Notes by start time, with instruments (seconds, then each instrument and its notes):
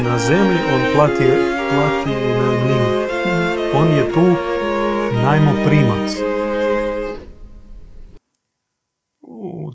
0.00 cello A#3, viola C#4, violin A#4 G5
0.52 cello C4, viola D#4
1.01 cello C#4, viola F4, violin G#4 F5
1.57 viola G4, violin A#4
2.04 cello G#3, viola G#4, violin C5 D#5
2.58 viola F#4
3.08 cello A3, viola F4, violin F5
3.56 violin D#5
4.08 cello A#3, violin A#4 C#5
4.60 cello G#3
5.11 cello G3, viola D#4, violin D#5
6.12 cello G#3, violin G#4 C5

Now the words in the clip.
na zemlji, on plati, plati najemninu. On je tu najmoprimac. U,